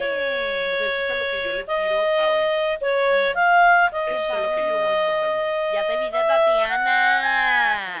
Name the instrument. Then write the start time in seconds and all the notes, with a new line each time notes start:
clarinet
0.00 C#5
1.67 D#5
2.80 C#5
3.34 F5
3.91 D#5
6.11 E5
6.68 F#5
7.21 G#5